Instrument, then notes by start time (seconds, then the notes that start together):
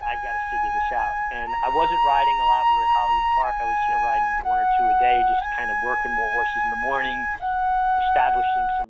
flute
0.00 G#5
1.47 A#5
3.43 G#5
4.42 F#5
5.40 G#5
7.39 F#5